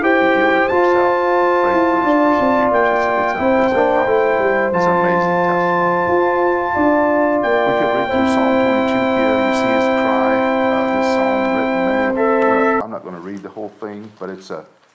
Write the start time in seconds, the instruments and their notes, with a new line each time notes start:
0.00 tuba E4, trombone G4, horn C5, trumpet G5
0.68 trombone F4, tuba F4, trumpet A5
1.71 tuba E4
2.03 tuba D4, horn D5
2.39 tuba C4
2.71 tuba A#3, trumpet G5
3.37 tuba C4, trombone E4, horn C5
3.73 tuba A#3, trombone D4
4.06 tuba A3, trombone E4
4.38 tuba G3
4.71 tuba F3, trombone F4, trumpet A5
6.07 tuba F4
6.74 tuba D4, horn D5
7.42 tuba A#3, trumpet G5
8.07 tuba C4, trombone E4, horn C5
12.15 trombone A4, trumpet E5